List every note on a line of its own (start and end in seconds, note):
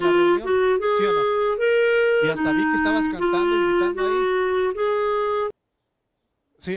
0.00 0.39 F4
0.43 0.79 F#4
0.79 1.58 G#4
1.58 2.35 A#4
2.35 3.14 D#4
3.18 3.94 F4
3.94 4.73 F#4
4.74 5.50 G#4